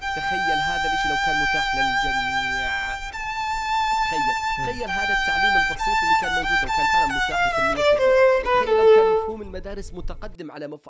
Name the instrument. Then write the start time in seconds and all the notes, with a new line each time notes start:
violin
0.00 G5
3.12 A5
4.86 G5
5.79 A5
6.22 F#5
6.43 G5
6.67 A5
7.09 F#5
7.31 F5
7.53 E5
7.76 D5
7.98 C5
8.44 B4
8.66 A4